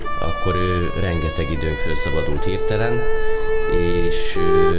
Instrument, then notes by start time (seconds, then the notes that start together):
viola
0.04 D5
0.80 C#5
1.54 B4
2.36 A4
4.34 G4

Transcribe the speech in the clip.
akkor ő rengeteg időnk felszabadult hirtelen, és